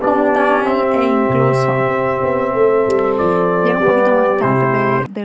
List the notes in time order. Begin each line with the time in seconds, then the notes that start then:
0.00 B3 D4 G4 D5
0.62 C4 E5
1.29 C3
1.87 C4
2.22 B3
2.54 A3 A4
2.87 G3
3.17 F3 D5
3.78 G3 B3 G4
4.39 C3 E4 C5